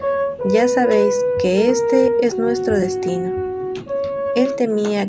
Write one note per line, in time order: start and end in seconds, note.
0.00 0.37 C#5
0.39 1.52 B4
1.52 2.28 A#4
2.28 3.82 F#4
3.86 4.63 C#5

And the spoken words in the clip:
Ya sabéis que este es nuestro destino. Él temía